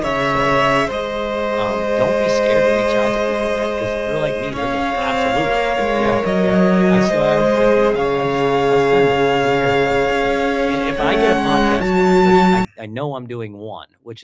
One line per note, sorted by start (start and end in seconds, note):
0.00 0.89 C#3
0.00 5.36 G#4
0.00 0.87 C#5
0.00 0.89 E5
0.87 4.51 G#3
0.87 4.52 C5
0.87 4.55 D#5
4.51 4.94 C#4
4.51 7.09 C#5
4.51 6.25 F5
4.95 5.35 C4
5.35 5.78 A#3
5.35 7.08 A#4
5.79 6.22 G#3
6.25 7.09 F#3
6.25 7.94 D#5
7.08 7.94 G#3
7.08 10.94 G#4
7.08 7.94 C5
7.94 10.09 C#3
7.94 12.65 C#5
7.94 10.94 F5
10.09 10.95 C#4
10.95 11.36 A3
10.95 11.80 C#4
10.95 11.80 F#5
11.36 11.79 G#3
11.80 12.65 F#3
11.80 12.65 F#4
11.80 12.65 A5